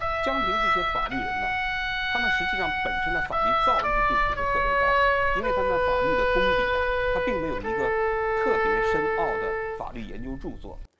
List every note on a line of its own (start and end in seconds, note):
0.00 1.09 E5
1.10 3.28 F#5
3.31 3.82 E5
3.82 4.35 D5
4.35 5.42 C#5
5.42 7.61 B4
7.63 9.81 A4